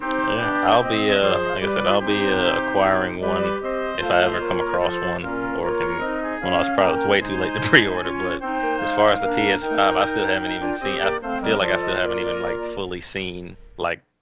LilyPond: <<
  \new Staff \with { instrumentName = "flute" } { \time 4/4 \tempo 4 = 150 c''4 d''4 dis''4 d''8 dis''16 f''16 | d''4 c''2. | d''4 dis''4 f''8. dis''16 cis''4 | c''4 ais'4 cis''4 dis''4 |
f''4 g''4 gis''2~ | gis''4 g''4 f''2 | g''1 | f''8 dis''8 d''8 dis''8 d''2 | }
  \new Staff \with { instrumentName = "oboe" } { \time 4/4 g'2~ g'8 dis''8 c''4 | b'4 g'2. | b'4 c''2~ c''8 ais'8 | a'4 f'4 ais'4. gis'8~ |
gis'4 ais'4 c''2 | cis''4 c''2 ais'4~ | ais'2. dis''8 d''8 | c''8 ais'8 a'4 ais'2 | }
  \new Staff \with { instrumentName = "clarinet" } { \time 4/4 dis'4 d'4 c'4 gis'4 | g'8 f'8 dis'2. | g'2 f'2~ | f'4 cis'4 f'4 dis'4 |
cis'2 dis'2 | f'4 dis'2 d'4 | dis'2~ dis'8 f'8 g'4 | c'4 f'2. | }
  \new Staff \with { instrumentName = "bassoon" } { \time 4/4 c'4 b4 c'4 f4 | g4 c2. | g4 c'4 a4 ais4 | f4 ais,4 ais4 c'4 |
cis'4 ais4 gis2 | cis'4 c'8 ais8 gis4 ais4 | dis2 dis'8 d'8 c'8 ais8 | a8 g8 f4 ais2 | }
>>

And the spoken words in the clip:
Yeah, I'll be, uh, like I said, I'll be uh, acquiring one if I ever come across one or can, well, no, it's probably, it's way too late to pre-order, but as far as the PS5, I still haven't even seen, I feel like I still haven't even like fully seen like